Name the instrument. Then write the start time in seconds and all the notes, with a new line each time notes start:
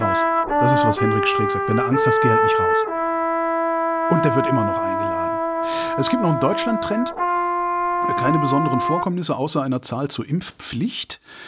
trombone
0.00 E4
0.49 D4
0.96 G4
1.92 A4
2.87 E4
7.18 F4